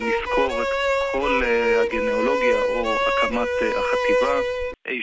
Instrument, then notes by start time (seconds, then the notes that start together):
violin
0.00 A#4
0.25 B4
0.49 C#5
1.21 B4
1.42 A#4
1.90 B4
2.83 C#5
3.30 B4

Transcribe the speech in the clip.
נזכור את כל אה, הגנאולוגיה או הקמת אה, החטיבה, אי